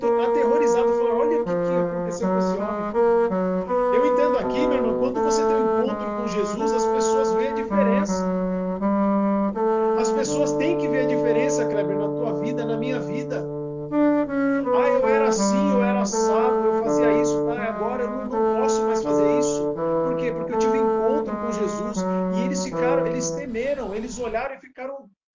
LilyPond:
\new Staff \with { instrumentName = "bassoon" } { \time 4/4 \tempo 4 = 82 ais2 f4 fis8 gis8 | ais8 fis8 b4 b,4 a4 | gis4 a4. g8 fis4 | g4 a4 d2~ |
d2. d'8 cis'8 | b8 a8 g4 a4 d4 | gis4 a4 d4 e4 | a4 gis4 fis4 e4 | }